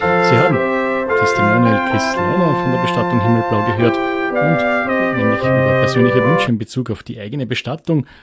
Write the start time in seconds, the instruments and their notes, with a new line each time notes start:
0.00 tuba F3, trombone A4, horn C5, trumpet F5
0.50 tuba C4, trombone G4, trumpet E5
1.07 tuba A3, trombone F4, trumpet F5
1.35 tuba F3
1.63 tuba C4, trumpet G5
1.90 trombone E4
2.15 tuba F3, trombone F4, trumpet A5
3.23 tuba F4
3.77 tuba E4, trombone G4, trumpet G5
4.30 tuba B3, horn D5, trumpet F5
4.84 tuba C4, horn C5, trumpet D#5
5.14 horn B4, trumpet D5
5.38 tuba C3, horn C5, trumpet D#5
5.93 tuba G3, horn B4, trumpet D5
6.22 trombone F4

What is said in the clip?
Sie haben Testimonial Chris Lohner von der Bestattung Himmelblau gehört und nämlich über persönliche Wünsche in Bezug auf die eigene Bestattung